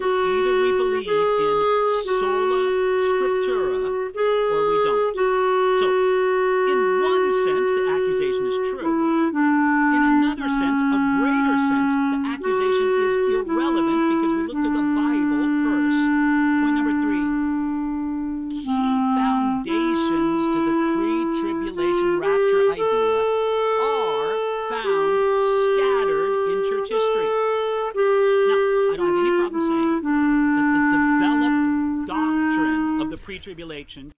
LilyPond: \new Staff \with { instrumentName = "clarinet" } { \time 4/4 \tempo 4 = 58 fis'4 gis'4 fis'2 | gis'4 fis'2.~ | fis'8 e'8 d'4 cis'2 | fis'4 e'4 d'2~ |
d'2 c'4 e'4~ | e'4 f'8 g'8 a'2 | g'2 a'4 g'4 | f'8 e'8 d'2 dis'4 | }